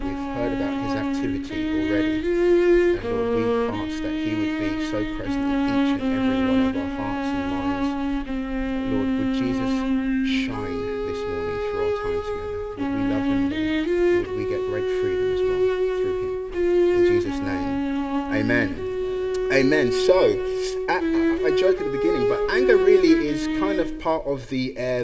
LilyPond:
\new Staff \with { instrumentName = "viola" } { \time 4/4 \tempo 4 = 80 cis'2 dis'4 f'4 | ais4 dis'2 cis'4 | c'4 cis'2 c'4~ | c'2 gis'2~ |
gis'4 cis'4 dis'8 f'8 fis'4~ | fis'2 f'4 cis'4~ | cis'4 fis'2. | e'8 fis'8 gis'4 fis'8. e'16 dis'4 | }